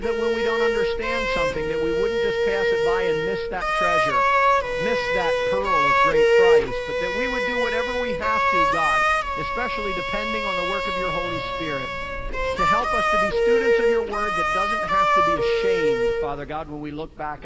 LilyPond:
\new Staff \with { instrumentName = "viola" } { \time 4/4 \tempo 4 = 117 ais'2 c''4 ais'4~ | ais'2. dis''4 | cis''4 b'2 cis''4 | ais'4 b'2. |
cis''4 dis''4 cis''2~ | cis''1 | c''8 d''8 dis''4 ais'4. dis''8~ | dis''4 d''4 ais'2 | }